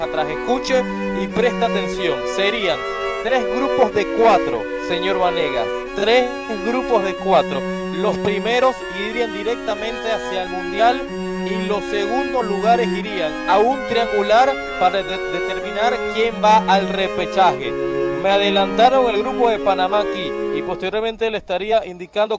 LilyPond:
<<
  \new Staff \with { instrumentName = "violin" } { \time 4/4 \tempo 4 = 92 b'2 cis''4 d''4 | e''4 d''4 cis''4 b'4~ | b'4 gis''2 ais''4~ | ais''2. gis''4~ |
gis''4 ais''4 gis''4 ais''4 | gis''4 fis''4 f''4 fis''4 | f''4 dis''2 cis''4 | dis''2 cis''2 | }
  \new Staff \with { instrumentName = "violin" } { \time 4/4 fis'4 b'4 ais'4 b'4 | cis''4 b'4 ais'4 b'4 | d''4 cis''2.~ | cis''2 dis''2 |
cis''1 | dis''4 c''4 cis''2~ | cis''2 c''4 gis'4 | ais'4 gis'4. g'8 gis'4 | }
  \new Staff \with { instrumentName = "viola" } { \time 4/4 d'2 fis'2 | g'4 fis'4 e'4 fis'4~ | fis'2 f'4 fis'4~ | fis'1 |
f'4 fis'4 f'4 fis'8 f'8 | dis'4 gis'2 fis'4 | gis'4 ais'4 gis'8 fis'8 f'4 | dis'8 cis'8 c'4 cis'8 dis'8 f'4 | }
  \new Staff \with { instrumentName = "cello" } { \time 4/4 b4 g4 fis4 b4 | ais4 b4 cis'4 d'4 | cis'8 b8 cis'2 fis4~ | fis4 fis'8 f'8 dis'8 cis'8 b4 |
cis'4 fis4 cis'4 fis4 | c'4 gis4 cis'8 c'8 ais4 | gis4 fis4 gis4 cis4 | g4 gis4 ais4 gis4 | }
>>